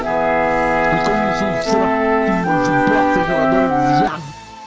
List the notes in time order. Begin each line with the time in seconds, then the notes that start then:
0.00 E3 B3 G#4 E5
1.63 A3 C4 A4
2.43 B3 D4 G4 G5
3.27 C4 E5
3.68 D4 F#5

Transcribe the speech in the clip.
Os caras são umas bosta de jogador viado.